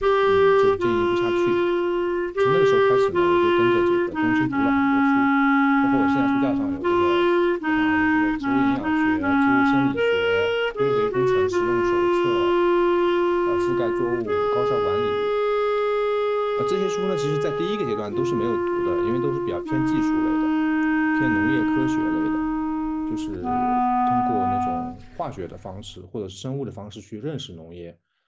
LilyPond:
\new Staff \with { instrumentName = "clarinet" } { \time 4/4 \tempo 4 = 77 g'4 f'2 g'4 | f'4~ f'16 dis'8 cis'2~ cis'16~ | cis'8. f'4 dis'4 cis'8 dis'8 cis'16~ | cis'8. ais'4 gis'8 fis'8 f'4~ f'16~ |
f'2~ f'16 gis'4.~ gis'16~ | gis'2.~ gis'16 f'8.~ | f'4~ f'16 dis'2~ dis'8.~ | dis'2 b2 | }